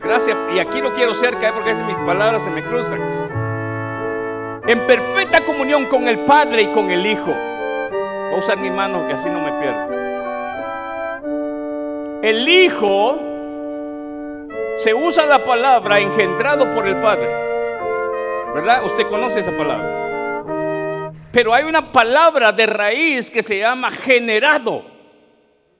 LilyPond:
<<
  \new Staff \with { instrumentName = "trumpet" } { \time 4/4 \tempo 4 = 91 a'4 b'4 cis''4 b'4~ | b'4 a'2 d''4 | e''4 fis''2 g''4 | ais''4 a''2 g''4~ |
g''4 fis''2.~ | fis''2 e''2 | d''4 f''2~ f''8 dis''8 | d''4 dis''4 f''4 dis''4 | }
  \new Staff \with { instrumentName = "horn" } { \time 4/4 e'2 a'2 | gis'4 e'2 b'4 | a'2. ais'8 c''8 | d''4 dis''4 d''2 |
e''4 d''2.~ | d''2 cis''2 | a'4 d''2 c''4 | ais'2 gis'4 g'4 | }
  \new Staff \with { instrumentName = "trombone" } { \time 4/4 cis'4 e'4 fis'2 | e'8 d'8 cis'2 fis'4 | e'4 d'2. | g'2 fis'4 g'8 fis'8 |
e'4 a'2.~ | a'1 | f'4 a'4 ais'4 f'4~ | f'4 dis'4. d'8 dis'4 | }
  \new Staff \with { instrumentName = "tuba" } { \time 4/4 a4 gis4 fis8 e8 d4 | e4 a,4 a4 b4 | cis'4 d'2 ais8 a8 | g4 c'4 d'4 b4 |
cis'4 d'2.~ | d'2 a2 | d4 d'8 c'8 ais4 a4 | ais8 gis8 g8 dis8 ais4 dis4 | }
>>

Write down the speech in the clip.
Gracias. Y aquí lo quiero cerca ¿eh? porque a veces mis palabras se me cruzan. En perfecta comunión con el Padre y con el Hijo. Voy a usar mi mano que así no me pierdo. El Hijo se usa la palabra engendrado por el Padre. ¿Verdad? Usted conoce esa palabra. Pero hay una palabra de raíz que se llama generado.